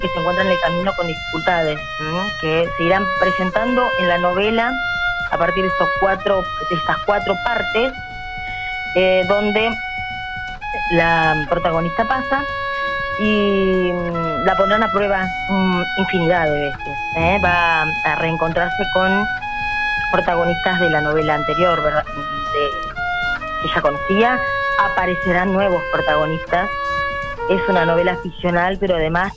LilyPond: \new Staff \with { instrumentName = "oboe" } { \time 4/4 \tempo 4 = 68 c''4 f''4 dis''4 cis''4 | c''4 f''4 cis''4 dis''4 | f''4 fis''2. | gis''4 cis''2. |
e''4 fis''2 gis''4~ | gis''4 fis''4 gis''4 fis''4 | e''4 dis''4 f''8 dis''8 cis''4~ | cis''4 c''4 cis''4 ais'4 | }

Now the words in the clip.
que se encuentra en el camino con dificultades que se irán presentando en la novela a partir de estos cuatro, de estas cuatro partes, eh, donde la protagonista pasa y mm, la pondrán a prueba mm, infinidad de veces. ¿eh? Va a reencontrarse con protagonistas de la novela anterior, ¿verdad? Que ya conocía. Aparecerán nuevos protagonistas. Es una novela ficcional, pero además